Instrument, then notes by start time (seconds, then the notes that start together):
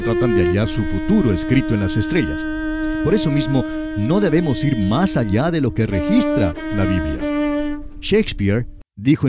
viola
0.00 F4
0.58 D#4
5.90 D4
6.56 D#4
7.19 D4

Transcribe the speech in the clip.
tratan de hallar su futuro escrito en las estrellas. Por eso mismo, no debemos ir más allá de lo que registra la Biblia. Shakespeare dijo